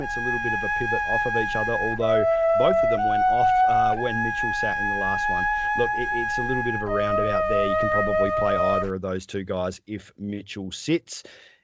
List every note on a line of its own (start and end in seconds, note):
0.00 1.97 G#5
1.99 2.96 E5
2.96 3.95 F#5
3.95 6.86 G#5
6.86 8.83 D#5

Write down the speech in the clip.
It's a little bit of a pivot off of each other, although both of them went off uh, when Mitchell sat in the last one. Look, it, it's a little bit of a roundabout there. You can probably play either of those two guys if Mitchell sits.